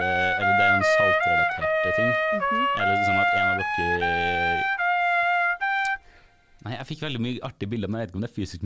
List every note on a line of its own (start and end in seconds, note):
0.00 0.40 F#5
0.40 0.80 F5
0.80 1.20 D#5
1.20 1.49 F5
1.49 1.59 F#5
1.60 2.39 D#5
2.39 2.79 C#5
2.79 3.58 F5
3.58 3.98 G#5
4.00 4.77 G5
4.77 5.57 F5
5.59 5.99 G5